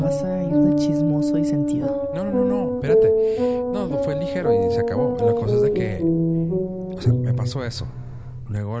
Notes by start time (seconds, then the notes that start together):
0.00 C#4
0.50 D4
1.81 C#4
2.31 B3
2.86 A3
3.37 B3
3.89 C#4
4.43 A#3
4.95 B3
5.18 A#3
5.45 G#3
5.74 F#3
5.99 E3
6.49 F#3
7.05 B2